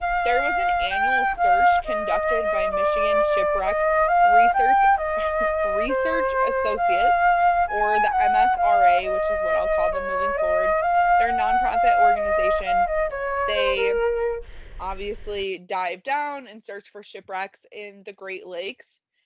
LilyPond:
\new Staff \with { instrumentName = "flute" } { \time 4/4 \tempo 4 = 133 f''2 g''4 f''4 | dis''2 d''2 | dis''4 f''4 g''4 dis''4~ | dis''4 c''2 f''4~ |
f''4 gis''4 fis''4 f''4 | dis''2 cis''4 dis''4 | f''4 fis''4 f''4 dis''4 | f''8 dis''8 cis''4 c''8 ais'4. | }